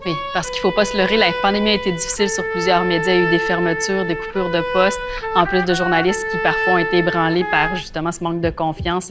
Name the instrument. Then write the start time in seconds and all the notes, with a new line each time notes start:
oboe
0.00 C#5
0.43 B4
2.17 A4
4.34 B4
5.21 A4
5.44 G4
5.68 F#4
6.07 A4
7.39 G#4